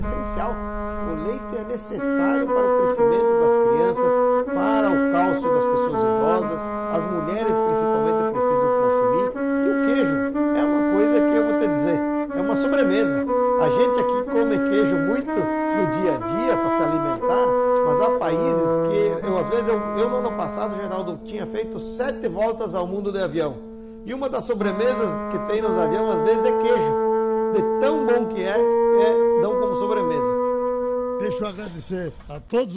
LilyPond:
\new Staff \with { instrumentName = "bassoon" } { \time 4/4 \tempo 4 = 61 gis2 cis'8 b8 ais4 | b8 cis'4 b8 a8 gis4 a8~ | a8 b4 cis'4 d'4.~ | d'8 cis'4 b4 cis'4 dis'8~ |
dis'8 e'4 b4 e4 gis8~ | gis4. a2~ a8~ | a4 gis4 a2~ | a4 ais4 b2 | }